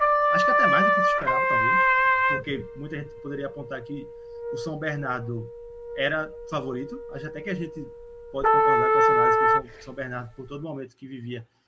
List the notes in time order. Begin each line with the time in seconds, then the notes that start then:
0.00 D5
1.26 C5
2.41 A#4
8.43 A4